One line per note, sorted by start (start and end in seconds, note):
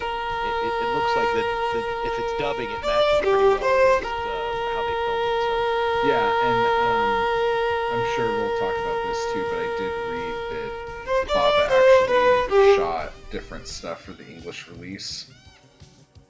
0.00 2.82 A#4
2.82 3.22 D5
3.24 3.61 G4
3.61 4.01 C5
4.03 11.05 A#4
11.05 11.25 C5
11.28 11.68 D5
11.69 12.07 C5
12.07 12.47 B4
12.49 12.89 G4